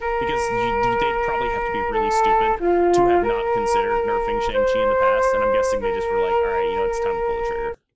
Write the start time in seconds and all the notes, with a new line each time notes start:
0.00 A#4
1.92 A4
2.60 F4
3.23 A#4
4.53 C5
5.81 A#4